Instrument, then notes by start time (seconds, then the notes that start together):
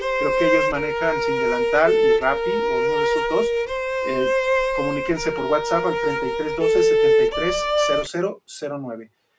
violin
0.00 C5
0.74 A#4
1.85 A4
2.21 A#4
3.67 C5
5.15 A#4
6.60 A4
7.31 D5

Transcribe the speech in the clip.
creo que ellos manejan Sin Delantal y Rappi o uno de esos dos. Eh, comuníquense por WhatsApp al 33 12 73 0009.